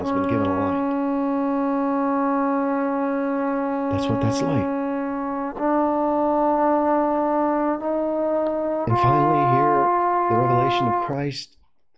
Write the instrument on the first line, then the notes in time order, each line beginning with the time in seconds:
trombone
0.00 C#4
5.58 D4
7.79 D#4
8.89 F4